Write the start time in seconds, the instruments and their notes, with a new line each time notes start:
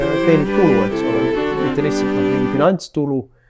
0.00 cello E3, viola E4, violin G4 C5
0.22 cello F#3
0.44 cello G3, viola D4, violin B4
0.89 cello C3, viola E4, violin A4
1.33 cello D3, viola D4, violin F#4
1.55 viola C4
1.76 cello G3, viola B3, violin D4 G4